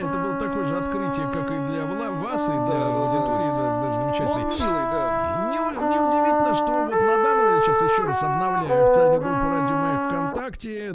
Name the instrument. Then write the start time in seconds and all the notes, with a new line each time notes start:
trombone
0.01 C#4
2.29 D4
4.58 E4
5.80 D4
6.91 A4
8.07 F#4
8.67 B3
9.20 C#4